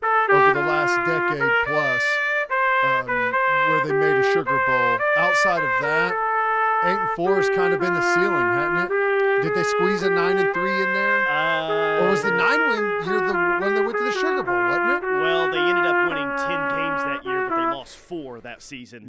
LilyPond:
\new Staff \with { instrumentName = "trumpet" } { \time 4/4 \tempo 4 = 108 a'8 g'8 f'4. ais'8 d''4~ | d''8 c''4 b'8 c''4 g'4 | c''4 d''4 c''8 ais'8 a'4~ | a'4 g'4 f'2 |
g'4 gis'4 g'4 c''4~ | c''4 gis'4 ais'4 gis'8 fis'8 | f'8 g'8 gis'8 fis'8 f'4 fis'4 | f'4 cis'2 fis'8 e'8 | }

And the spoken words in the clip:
over the last decade plus um, where they made a Sugar Bowl. Outside of that, eight and four has kind of been the ceiling, hadn't it? Did they squeeze a nine and three in there? uh, or was the nine win year the one that went to the Sugar Bowl, wasn't it? Well, they ended up winning 10 games that year, but they lost four that season,